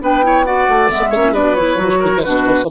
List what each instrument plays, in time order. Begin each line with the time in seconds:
0.00 bassoon B3, clarinet D4, oboe B4, flute G5
0.22 clarinet E4, oboe C#5
0.45 clarinet F#4, oboe D5, flute F#5
0.68 bassoon A3
0.89 bassoon G#3, clarinet B3, flute E5
1.09 bassoon A#3, clarinet C#4, oboe C#5
1.32 bassoon B3, clarinet D4, oboe B4, flute D5
1.55 clarinet E4, flute C#5
1.77 bassoon F#3, clarinet F#4
1.99 oboe A#4
2.21 bassoon B2, clarinet D4, oboe F#4, flute B4